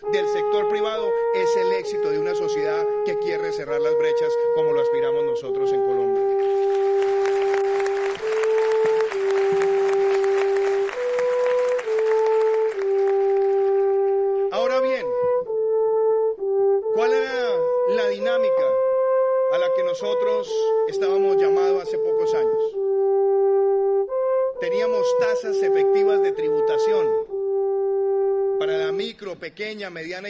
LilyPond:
\new Staff \with { instrumentName = "horn" } { \time 4/4 \tempo 4 = 66 gis'4 ais'4 gis'2 | ais'2 g'2~ | g'4 a'4 g'2 | b'4 a'4 g'2 |
c''8 b'8 a'4 g'8 a'8 b'4 | c''2 b'8 a'8 g'4 | a'4 g'4. c''8 b'4 | g'4 a'4 g'2 | }